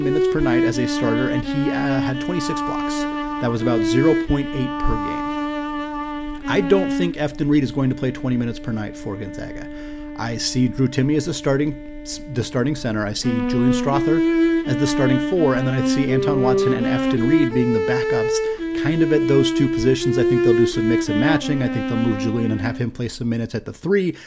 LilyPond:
\new Staff \with { instrumentName = "viola" } { \time 4/4 \tempo 4 = 84 fis'8 e'8 d'4 cis'4 d'4~ | d'4 e'4 d'2~ | d'4 cis'4 d'2~ | d'1~ |
d'2~ d'8 b4 e'8~ | e'8 d'4 c'4 g4 c'8 | e'8 a'4. e'2 | f'4 e'8 d'8 c'2 | }